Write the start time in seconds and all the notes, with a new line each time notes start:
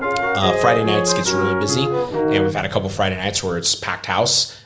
0.00 C#4 F4 G#4 F5
0.18 F#4 A#4
0.41 F#3 G#4 C5 D#5
0.83 F3 C#5
1.07 C5
1.25 F#3 C#4 F#4 A#4
1.66 C#3 F4 G#4
1.90 B3
2.10 D#3 A#3 D#4 F#4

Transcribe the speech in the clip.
uh, Friday nights gets really busy, and we've had a couple Friday nights where it's packed house.